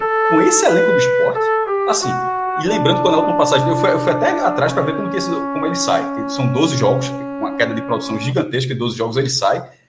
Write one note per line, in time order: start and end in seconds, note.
0.00 0.65 A4
0.66 1.33 B4
1.34 1.66 A4
1.66 2.00 G4
2.01 2.66 F#4
2.66 4.66 D4
4.68 8.33 C#4